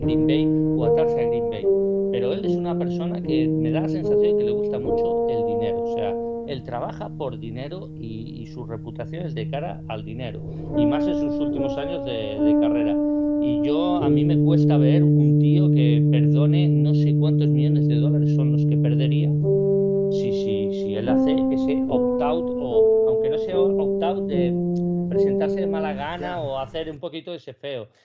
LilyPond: \new Staff \with { instrumentName = "tuba" } { \time 4/4 \tempo 4 = 74 dis4 ais4 g4 f4 | dis4 gis4 ais2 | dis1~ | dis4~ dis16 d'4 cis'4 d'8.~ |
d'4~ d'16 d2~ d8.~ | d1 | g2 c'4 b4 | a4 g4 f4 g4 | }